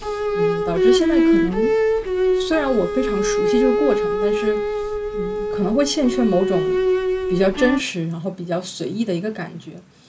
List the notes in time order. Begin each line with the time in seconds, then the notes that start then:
0.02 G#4
0.75 F#4
0.99 E4
1.52 A4
2.04 F#4
2.51 G#4
6.03 F#4
7.56 D4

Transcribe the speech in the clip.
嗯，导致现在可能虽然我非常熟悉这个过程，但是，嗯，可能会欠缺某种比较真实，然后比较随意的一个感觉，